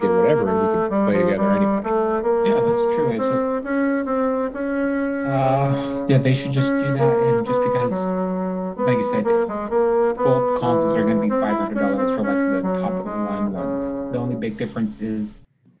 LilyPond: \new Staff \with { instrumentName = "bassoon" } { \time 4/4 \tempo 4 = 133 ais4 a4 g8 f8 g4 | a4 ais2 c'4 | cis'4 c'4 cis'2 | cis2~ cis8 cis'4 ais8~ |
ais8 b4 fis2 b8~ | b8 ais8 gis8 ais4 b4 e8~ | e4 c'8 e'8 cis'8 c'8 cis'4 | fis4 gis4 cis2 | }